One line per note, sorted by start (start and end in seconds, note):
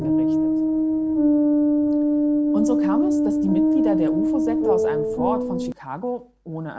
0.00 1.15 D#4
1.15 3.46 D4
3.47 4.60 D#4
4.60 5.16 A3
5.16 5.72 B3